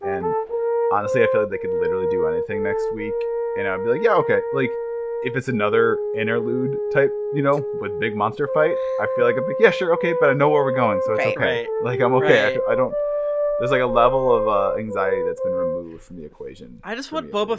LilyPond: \new Staff \with { instrumentName = "horn" } { \time 4/4 \tempo 4 = 121 g'8 a'8 ais'4 c''4 ais'4~ | ais'4 a'4 ais'2~ | ais'2. gis'4~ | gis'1~ |
gis'4 c''2. | b'4 c''2 ais'8 a'8 | g'4 c''4 d''2 | c''2 b'4 c''4 | }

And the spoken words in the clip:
And honestly, I feel like they could literally do anything next week, and I'd be like, yeah, okay. Like if it's another interlude type, you know, with big monster fight, I feel like I'm like, yeah, sure, okay, but I know where we're going, so it's Right. okay. Right. Like I'm okay. Right. I, I don't. There's like a level of uh, anxiety that's been removed from the equation. I just want Boba.